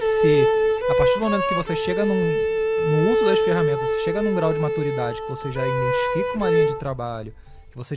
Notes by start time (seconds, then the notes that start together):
0.00 A4
0.80 B4
1.24 C#5
1.65 A4
5.54 B4
6.40 A4